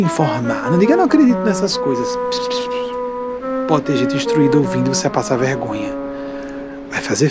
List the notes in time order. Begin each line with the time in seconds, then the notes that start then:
0.02 E4
0.19 D#4
0.43 C#4
0.62 B3
0.83 A#3
1.07 G#3
1.27 F#3
1.70 B3
3.39 C4
3.82 C#4
4.23 A#3
4.62 F#3
5.06 G#3
5.48 C#3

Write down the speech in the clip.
informar. Não diga, não acredito nessas coisas. Pode ter gente instruída ouvindo você passar vergonha. Vai fazer